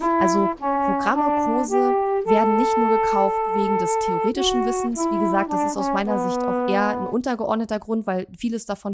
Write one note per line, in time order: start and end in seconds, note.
0.00 0.54 E4
0.58 1.12 C#4
1.12 1.68 D4
1.68 2.24 G4
2.24 4.32 A4
4.32 4.88 F#4
4.93 5.46 E4
5.46 5.73 D4
5.73 6.02 C#4
6.03 7.14 B3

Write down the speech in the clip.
also Programme, Kurse werden nicht nur gekauft wegen des theoretischen Wissens. Wie gesagt, das ist aus meiner Sicht auch eher ein untergeordneter Grund, weil vieles davon